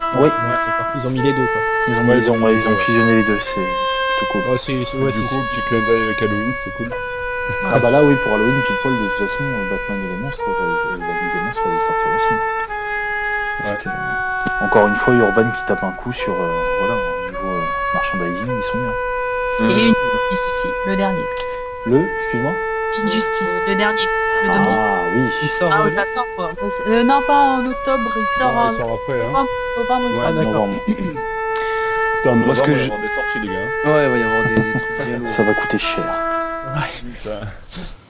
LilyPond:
\new Staff \with { instrumentName = "oboe" } { \time 4/4 \tempo 4 = 52 e'4 a'4 cis''4 c''4 | cis''2 b'2~ | b'4 ais'8 gis'8 a'4 gis'4 | fis'2 b'4 cis''4 |
b'2. a'4~ | a'2. b'4 | cis''4 b'2 a'4~ | a'8 gis'8 a'4. gis'8 e'4 | }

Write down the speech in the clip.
Ouais. Ils ont mis les deux, quoi. Ils ont, Ouais, ils ont ils ont fusionné les deux. C'est c'est plutôt cool. Du c'est- coup petit clin d'œil avec Halloween, c'est cool. Ah bah là, oui, pour Halloween, pile poil, de toute façon, euh, Batman et les monstres, la nuit des monstres, fallait les sortir aussi. Ouais. C'était encore une fois Urban qui tape un coup sur, euh, voilà, au niveau euh, merchandising, ils sont bien. Et une justice aussi, le dernier. Le, excuse-moi? Injustice, le dernier. Le. Ah oui. Il sort Ah ouais, j'attends quoi. Euh, non, pas en octobre, il sort Non, en il sort après. Hein. novembre, novembre, il Ouais, d'accord. novembre. Putain, Moi, ce que il va y je- avoir des sorties les gars. Ouais, il va y avoir des, des trucs bien lourds. Ça va coûter cher. Ça-